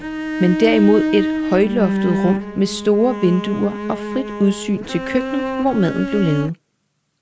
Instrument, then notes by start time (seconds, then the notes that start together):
cello
0.00 D#4
1.61 G3
2.40 G#3
4.88 C4
5.67 C#4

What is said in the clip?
men derimod et højloftet rum med store vinduer og frit udsyn til køkkenet, hvor maden blev lavet.